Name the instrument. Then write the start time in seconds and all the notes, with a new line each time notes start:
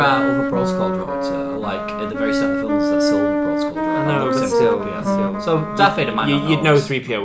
bassoon
0.00 C#4
0.52 F#3
1.05 C#3
1.61 G#3
2.12 C#4
2.66 D4
3.74 D#4
4.23 C4
4.49 A#3
4.78 G#3
5.03 G3
5.32 G#3